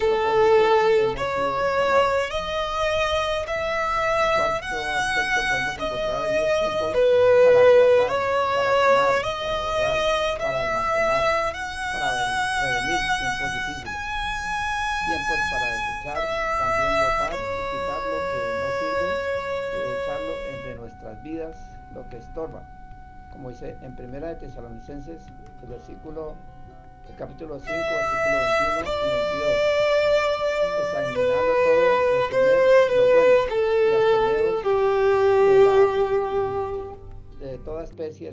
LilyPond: \new Staff \with { instrumentName = "violin" } { \time 4/4 \tempo 4 = 52 a'4 cis''4 dis''4 e''4 | fis''4 dis''4 b'4 cis''4 | dis''4 e''4 fis''2 | gis''2 e''4 cis''4~ |
cis''2 fis''2~ | fis''1 | e''4 d''2 b'4 | c''8 b'8 a'4 g'2 | }